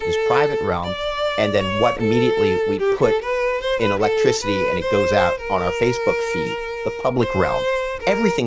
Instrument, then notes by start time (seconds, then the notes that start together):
violin
0.00 A4
0.83 D5
1.58 C#5
1.99 A4
2.78 G4
3.02 A4
3.21 B4
3.61 C5
3.79 B4
3.99 A4
4.41 B4
4.80 C5
5.37 A#4
7.19 C5
8.00 A#4